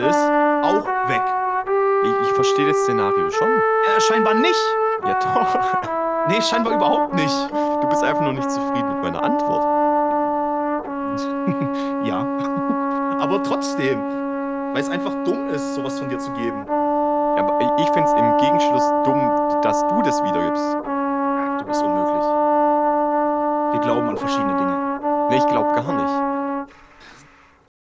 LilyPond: \new Staff \with { instrumentName = "trombone" } { \time 4/4 \tempo 4 = 72 d'4 fis'4 g'2 | a'2 fis'4 e'4 | d'8 cis'8 d'4 cis'4 d'4~ | d'4 cis'2.~ |
cis'1 | d'1~ | d'4 cis'4 d'2~ | d'4 cis'4 d'4 cis'4 | }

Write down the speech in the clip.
ist, auch weg. Ich, ich verstehe das Szenario schon. Äh, scheinbar nicht. Ja, doch. Nee, scheinbar überhaupt nicht. Du bist einfach nur nicht zufrieden mit meiner Antwort. ja. Aber trotzdem. Weil es einfach dumm ist, sowas von dir zu geben. Ja, aber ich finde es im Gegenschluss dumm, dass du das wiedergibst. Ja, du bist unmöglich. Wir glauben an verschiedene Dinge. Nee, ich glaube gar nicht.